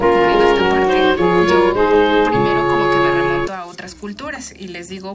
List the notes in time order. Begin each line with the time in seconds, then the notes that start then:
0.00 A#3 C#4 F4 A#4
0.31 G#3
0.58 F#3 F#4
0.86 D#4 C5
1.16 F3 F4 G#4 C#5
1.46 F#3 A#4
1.74 G#3 D#4 G#4 C5
2.32 C#3 F4 C#5